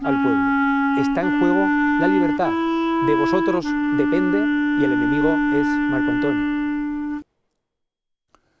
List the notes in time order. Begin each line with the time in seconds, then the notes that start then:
0.00 C#4
1.19 D4
2.41 E4
3.61 D4